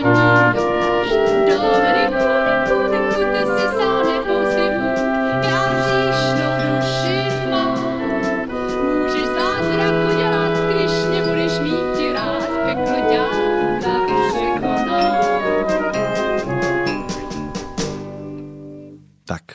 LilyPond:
<<
  \new Staff \with { instrumentName = "flute" } { \time 4/4 \tempo 4 = 113 ais'4 d''4 e''4 f''4 | e''4 d''2 c''4 | d''4 e''2.~ | e''1 |
dis''2 e''2~ | e''2 dis''4 e''4 | fis''4 gis''4 ais''4 gis''8 fis''8 | f''4 dis''2 cis''4 | }
  \new Staff \with { instrumentName = "oboe" } { \time 4/4 f'4 ais'2 a'4 | g'4. a'8 g'8 f'8 e'4 | g'1~ | g'2. a'4 |
b'1~ | b'2.~ b'8 ais'8 | b'2 ais'8 c''8 cis''8 dis''8~ | dis''8 cis''4 c''16 ais'16 c''4 gis'4 | }
  \new Staff \with { instrumentName = "horn" } { \time 4/4 d'4 f'4 g'4 c'4~ | c'2 b4 c'4 | b4 c'2.~ | c'2 e'2 |
fis'2 gis'2~ | gis'2 fis'4 e'4 | dis'4 f'4 fis'4 f'8 dis'8 | f'8 gis'8 ais'8 dis'8 gis'8 fis'8 f'4 | }
  \new Staff \with { instrumentName = "tuba" } { \time 4/4 ais,4 ais4 a8 g8 a8 b8 | c'4 g2 a4 | g4 c'4 c2~ | c2 c'2 |
b2 e2~ | e2 b4 cis'4 | b8 a8 gis4 fis8 gis8 ais8 c'8 | cis'4 fis4 gis4 cis4 | }
>>